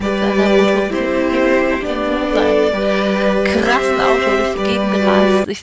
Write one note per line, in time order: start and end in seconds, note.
0.00 0.90 G3
0.00 0.90 G4
0.00 0.90 B4
0.00 0.92 D5
0.90 1.83 C4
0.90 1.81 E4
0.90 2.26 G4
0.90 1.84 C5
1.81 2.72 B3
1.81 2.72 D4
1.81 3.63 D5
2.30 2.72 A4
2.72 3.62 G3
2.72 4.98 G4
2.72 3.63 B4
3.62 4.53 C4
3.62 4.54 C5
3.62 4.54 E5
4.56 5.45 G3
4.56 5.45 B4
4.56 5.45 D5
4.98 5.44 F#4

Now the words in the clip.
mit seiner motorisierten Penisprothese, seinem krassen Auto durch die Gegend rast, sich